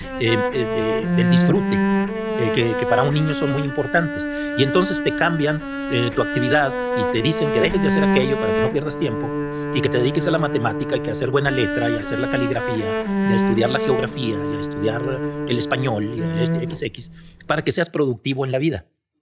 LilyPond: \new Staff \with { instrumentName = "cello" } { \time 4/4 \tempo 4 = 115 c'8 b8 a4 f4 g4 | a4 b4 cis'4 d'4~ | d'2~ d'8. cis'4 d'16~ | d'8. b4 a4 g4 a16~ |
a8. d2.~ d16~ | d2 d'4 cis'4 | b8 a8 g4 a4 d4~ | d2. e4 | }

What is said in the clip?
eh, eh, del disfrute, eh, que, para un niño son muy importantes. Y entonces te cambian eh, tu actividad y te dicen que dejes de hacer aquello para que no pierdas tiempo y que te dediques a la matemática y que a hacer buena letra y a hacer la caligrafía y a estudiar la geografía y a estudiar el español y a este XX para que seas productivo en la vida